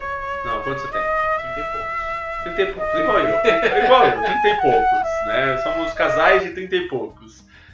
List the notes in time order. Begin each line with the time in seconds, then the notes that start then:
0.00 C#5
0.92 D#5
1.37 E5
2.76 D#5
3.21 E5
3.69 F#5
4.15 G#5
4.58 F#5
5.03 E5
5.95 D#5